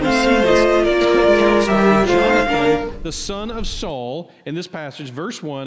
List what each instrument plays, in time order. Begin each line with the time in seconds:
0.00 cello A3, viola C4, violin C5 F5
0.45 viola F4, violin D#5
0.83 cello A#3, violin A#4 D5
1.27 cello G#3
1.65 cello G3, viola G4, violin E5
2.04 cello A3, viola F4, violin C5 F5
2.25 viola D#4
2.46 cello A#3, viola D4, violin A#4